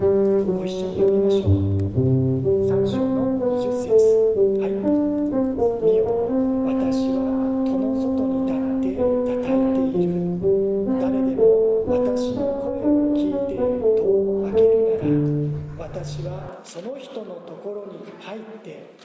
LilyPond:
\new Staff \with { instrumentName = "tuba" } { \time 4/4 \tempo 4 = 124 g4 fis4 g4 g,4 | c4 g4 c'4 b4 | a4 g4 d'4 c'8 ais8 | a8 ais8 c'2.~ |
c'2~ c'8 b4 c'8~ | c'8 f4 g4 c'4 a8~ | a8 b4 cis'4 d'4 cis'8 | b8 a8 g4 a4 d4 | }